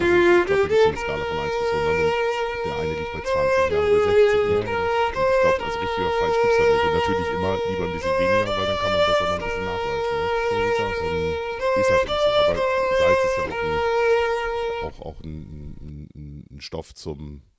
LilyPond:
\new Staff \with { instrumentName = "violin" } { \time 4/4 \tempo 4 = 129 f'4 g'8 a'8 ais'2~ | ais'2. c''4 | gis'2 ais'4 c''4 | ais'1~ |
ais'4~ ais'16 c''4 d''4.~ d''16~ | d''16 ais'2.~ ais'8.~ | ais'4 c''4 d''4 c''4~ | c''4 ais'2. | }